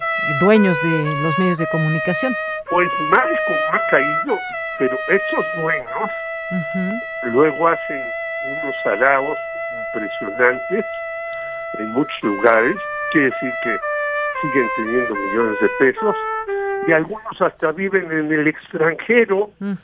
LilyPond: \new Staff \with { instrumentName = "trumpet" } { \time 4/4 \tempo 4 = 113 e''4 b'4 cis''4 dis''4~ | dis''4 cis''4 dis''4 e''4 | fis''8 e''8 dis''2 e''4~ | e''1~ |
e''1~ | e''2. c''4 | d''4 e''4 d''4 c''4 | d''8 c''8 b'4 a'4 g'4 | }